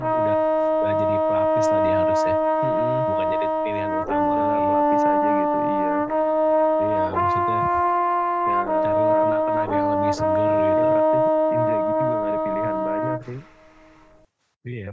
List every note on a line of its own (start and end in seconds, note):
0.00 4.07 D#4
4.09 6.09 D4
6.09 7.10 D#4
7.14 8.66 F4
8.66 9.67 D#4
9.69 10.16 D4
10.16 13.22 D#4